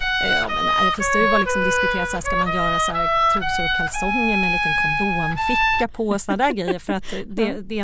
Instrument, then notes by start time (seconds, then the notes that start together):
oboe
0.00 F#5
0.48 D#5
0.99 C#5
1.45 B4
2.24 C#5
2.45 D#5
2.93 E5
3.41 F#5
3.93 G#5
5.36 A5